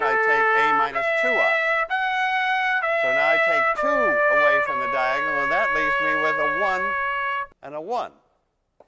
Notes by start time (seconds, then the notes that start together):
0.00 A4
0.94 E5
1.89 F#5
2.82 E5
3.75 D5
4.65 C#5